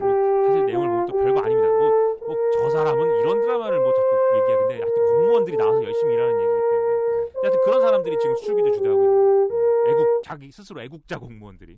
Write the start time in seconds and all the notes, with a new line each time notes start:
0.00 G4
0.72 F4
1.10 G4
1.43 A4
2.21 A#4
3.65 C5
4.75 A#4
5.49 A4
5.84 A#4
7.34 C5
8.04 A#4
8.42 G#4
8.76 G4
9.50 A#4